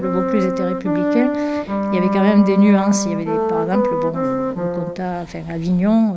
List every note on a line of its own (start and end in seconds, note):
0.00 0.82 C4
0.83 1.66 D4
1.67 3.24 G3
3.24 3.65 A3
3.70 4.11 B3
4.13 4.54 C4
4.54 4.95 F3